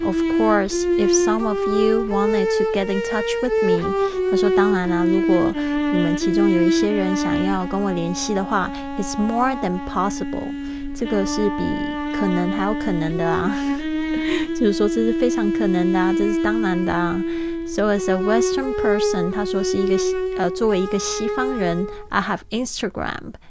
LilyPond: \new Staff \with { instrumentName = "viola" } { \time 4/4 \tempo 4 = 87 e'4 f'4 g'4 a'4 | ais'4 a'8 g'8 fis'4 e'4 | d'4 e'4 d'4 cis'4~ | cis'1 |
d'2. fis'8 cis'8 | dis'4 e'2.~ | e'2 fis'4 gis'4 | fis'2 gis'2 | }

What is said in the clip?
Of course, if some of you wanted to get in touch with me，他说，当然啦，如果 你们其中有一些人想要跟我联系的话，It's more than possible。这个是比可能还有可能的啊。就是说，这是非常可能的啊，这是当然的啊。So as a Western person，他说是一个 呃，作为一个西方人，I have Instagram。